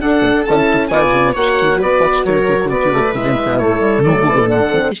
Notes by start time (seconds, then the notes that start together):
0.00 D4 A4 F#5
0.44 C#4 E4 A5
0.87 B3 F4 D5 G#5
1.32 A#3 F#4 C#5 F#5
1.77 B3 B4 D5
2.24 F#3 A#4 C#5
2.69 B3 B4 D5
2.92 A3
3.12 G#3 E4 E5
3.57 A3 A4 C#5
3.79 G3
4.04 F#3 A3 D5
4.26 E3
4.45 D3 D4 F#5
4.71 C4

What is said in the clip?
Portanto, quando tu fazes uma pesquisa, podes ter o teu conteúdo apresentado no Google Notícias,